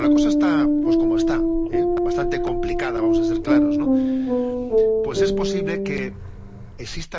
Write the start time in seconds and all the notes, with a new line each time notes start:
0.00 D4
0.83 E4
1.72 F4
2.97 E4
3.46 D4
3.84 C4
4.27 B3
4.70 A3
5.15 G3